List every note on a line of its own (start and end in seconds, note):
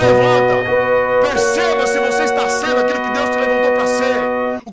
0.00 0.62 B2
0.00 0.65 B3
0.00 0.65 F#4
0.00 1.30 D#5
0.65 1.33 B3
0.65 4.60 F#4
0.65 1.31 B4
1.31 2.64 A#3
1.31 2.63 C#5
1.31 2.62 F#5
2.62 4.60 B3
2.62 4.60 B4
2.62 4.60 D#5